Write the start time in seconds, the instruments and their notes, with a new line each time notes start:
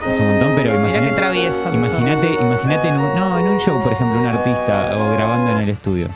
0.00 tuba C4, trombone D#4, horn G#4, trumpet D#5
0.67 tuba C#4, trombone C#4, trumpet F5
1.32 tuba A#3, horn F#4, trumpet F#5
1.68 horn G#4
1.99 tuba D#4, trombone F#4, horn A#4
2.34 tuba C#4
2.65 tuba B3, horn D#5, trumpet G#5
2.98 tuba A#3, horn C#5, trumpet A#5
3.30 tuba G#3, horn B4
3.64 tuba F#3, horn C#5
3.99 horn A#4
4.30 tuba B3, horn D#5, trumpet G#5
4.96 tuba C#4, trombone F4, horn C#5
5.29 horn B4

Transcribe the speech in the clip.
Es un montón, pero Mirá imagínate. qué travieso que Imagínate, imagínate en un, no, en un show, por ejemplo, un artista o grabando en el estudio.